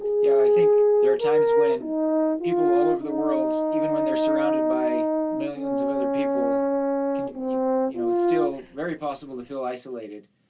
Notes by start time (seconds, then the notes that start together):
0.00 G#4
1.19 A#4
1.80 D#4
2.39 F4
3.00 D#4
5.53 C#4
7.33 C4
7.94 F4